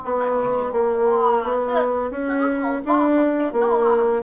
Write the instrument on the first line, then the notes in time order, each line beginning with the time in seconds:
bassoon
0.04 B3
0.72 A#3
1.43 B3
2.10 C#4
2.85 D4
3.52 A#3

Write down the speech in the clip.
买东西。哇，这真的好棒，好心动啊！